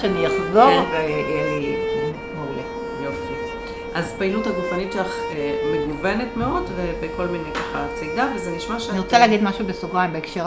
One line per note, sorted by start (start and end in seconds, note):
0.02 0.54 G4
0.54 0.79 A4
0.79 1.06 A#4
1.07 1.59 C5
1.59 2.13 A4
2.14 4.28 A#4
4.28 4.82 C5
4.83 5.35 A#4
5.35 5.89 A4
5.90 10.43 A#4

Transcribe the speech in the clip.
שאני אחזור, כן. ויהיה לי מעולה. יופי. אז פעילות הגופנית שלך אה, מגוונת מאוד, ובכל מיני ככה צידה, וזה נשמע שאת... אני רוצה להגיד משהו בסוגריים בהקשר